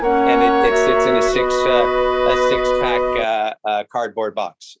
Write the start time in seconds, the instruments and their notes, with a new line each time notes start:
0.00 bassoon A#3, clarinet C#4, oboe C#5, flute F#5
0.67 clarinet F#4, flute E5
1.32 bassoon B3, oboe B4, flute D#5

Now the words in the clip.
and it, it sits in a six uh, a six pack uh, uh, cardboard box.